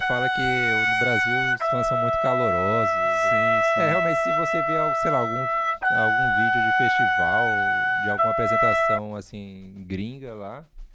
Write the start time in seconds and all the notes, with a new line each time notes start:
0.00 F#5
1.60 E5
5.81 F#5
8.18 E5